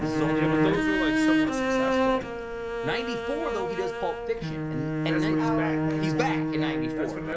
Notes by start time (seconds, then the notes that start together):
0.00 D#3
0.74 D#4
1.47 C4
2.22 A#3
4.41 D#3